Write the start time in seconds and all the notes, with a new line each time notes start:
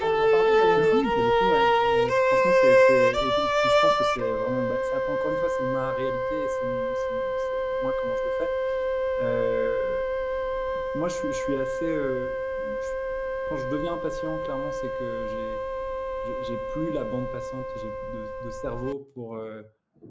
0.00 A4
1.03 A#4
2.09 C5
3.13 D5
4.19 C5